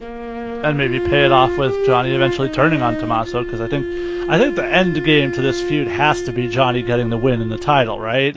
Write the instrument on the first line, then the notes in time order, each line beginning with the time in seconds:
viola
0.00 A#3
0.82 F4
1.63 G4
2.03 F4
2.39 D#4
3.24 F4